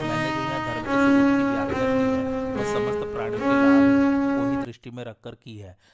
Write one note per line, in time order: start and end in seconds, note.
0.00 0.85 D#4
0.85 1.69 C#4
1.71 2.55 C4
2.55 3.38 G#3
3.38 4.65 C#4